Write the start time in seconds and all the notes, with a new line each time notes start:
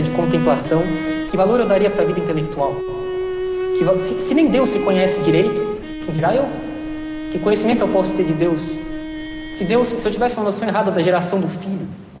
0.00 B3
0.64 D#4
1.28 G#4
2.59 F#4
4.49 G#4
5.82 D#4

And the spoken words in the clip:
de contemplação? Que valor eu daria para a vida intelectual? Que, se, se nem Deus se conhece direito, quem dirá eu? Que conhecimento eu posso ter de Deus? Se Deus, se eu tivesse uma noção errada da geração do filho,